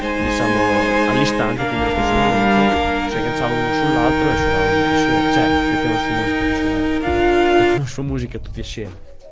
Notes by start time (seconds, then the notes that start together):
0.00 G#3 D#4 C5 G#5
1.57 A#3 D4 A#4 F5
1.96 G#3
2.33 G3
2.73 A#3
3.10 D#3 D#4 G5
6.24 D#4
7.01 D4 F4 F5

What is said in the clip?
diciamo, all'istante, quindi allo stesso momento. Si agganciavano uno sull'altro e suonavano tutti assieme. Cioè, mettevano su musica, che suonare è un'altra cosa. Mettevano su musica tutti assieme.